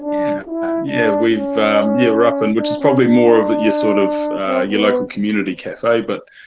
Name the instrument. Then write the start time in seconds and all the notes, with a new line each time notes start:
horn
0.00 D4
0.46 E4
0.86 D4
1.28 C#4
2.57 D4
2.78 C#4
2.99 D4
4.45 C4
4.67 B3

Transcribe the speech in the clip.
Yeah, yeah, we've um, yeah we're up and which is probably more of your sort of uh, your local community cafe, but